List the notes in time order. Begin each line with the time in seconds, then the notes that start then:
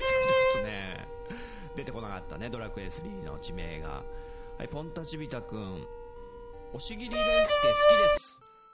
0.00 C5
0.66 A#4
7.12 D#5
7.48 D5